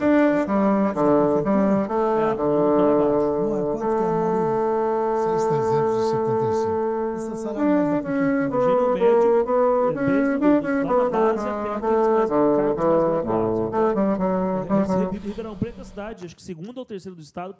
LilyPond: \new Staff \with { instrumentName = "bassoon" } { \time 4/4 \tempo 4 = 127 d'4 g4 d4 g4 | a4 d2. | a1~ | a1 |
d'4 cis'4 b4 ais4 | b4 cis'4 d'8 cis'8 b8 a8 | gis4 a4 d4 e4 | a,4 a8 g8 fis4 g8 fis8 | }